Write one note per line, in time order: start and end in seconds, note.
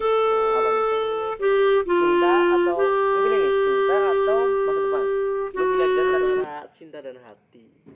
0.00 1.38 A4
1.38 1.85 G4
1.85 2.74 F4
2.74 5.51 G4
5.53 6.44 F#4